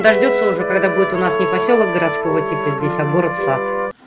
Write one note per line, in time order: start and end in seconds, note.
0.00 1.12 G#3
0.00 0.59 B3
0.00 1.12 B4
0.00 0.56 E5
0.59 2.79 E4
0.59 1.14 D5
1.12 2.25 A3
1.12 3.34 A4
1.12 1.67 C#5
1.67 2.22 D5
2.24 2.80 G3
2.24 2.79 C#5
2.79 3.35 F3
2.79 3.90 F4
2.79 3.91 D5
3.37 3.91 G3
3.37 3.91 B4